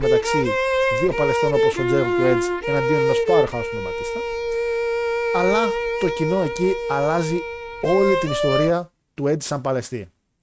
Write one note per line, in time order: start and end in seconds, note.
0.01 0.23 A4
0.23 0.44 A#4
0.44 1.09 C5
1.11 1.52 A#4
1.52 1.74 A4
1.75 2.61 F4
2.61 3.25 A#4
3.25 3.47 A4
3.51 7.84 A#4
7.84 8.26 C5
8.26 8.70 D5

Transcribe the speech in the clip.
μεταξύ δύο παλαιστών όπως ο Τζέργο και ο Edge εναντίον ενός powerhouse με τον Μπατίστα. Αλλά το κοινό εκεί αλλάζει όλη την ιστορία του Edge σαν παλαιστή.